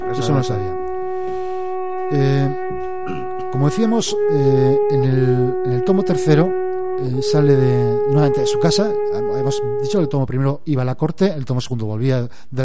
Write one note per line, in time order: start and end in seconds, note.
0.00 4.05 F#4
4.06 5.08 G#4
5.08 7.12 F#4
7.12 10.15 G#4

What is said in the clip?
eso no lo sabía. Eh, como decíamos, eh, en, el, en el tomo tercero eh, sale de, nuevamente de su casa. Hemos dicho que el tomo primero iba a la corte, el tomo segundo volvía de